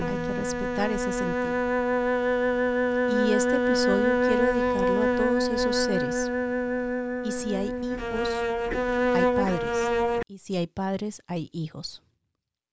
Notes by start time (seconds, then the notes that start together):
0.00 B3
7.98 A#3
8.73 B3
9.48 A#3